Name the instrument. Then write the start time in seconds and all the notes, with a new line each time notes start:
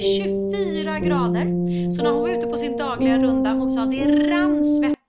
tuba
0.00 G3
1.01 F3
1.99 A#3
2.98 C4
3.99 D4